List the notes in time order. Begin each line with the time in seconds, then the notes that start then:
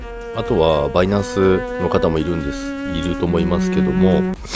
0.00 A#3
1.09 B3
2.19 C#4
3.27 F#3